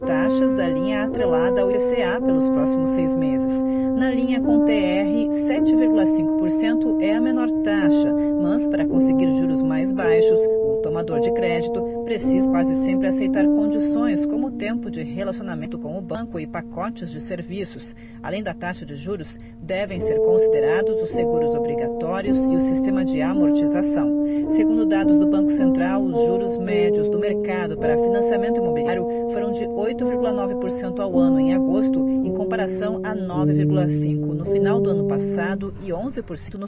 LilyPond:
\new Staff \with { instrumentName = "tuba" } { \time 4/4 \tempo 4 = 54 c'4 b4 c'2 | d'4 dis'2 d'4 | c'4 a4 ais4 c'4 | d'4 ais2.~ |
ais2 a4 ais4 | c'4 d'4 dis'8 d'8 c'8 ais8 | gis4 ais2 b4 | c'4 fis4 d4 g4 | }